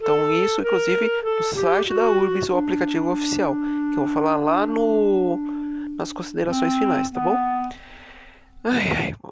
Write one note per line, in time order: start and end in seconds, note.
0.00 0.61 A4
0.61 1.23 A#4
1.23 1.54 A4
1.54 1.85 G4
1.86 2.48 F#4
2.48 6.48 D4
6.48 7.09 C4
7.12 7.73 B3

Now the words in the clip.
Então, isso, inclusive, no site da Urbis, o aplicativo oficial, que eu vou falar lá no nas considerações finais, tá bom? Ai, ai,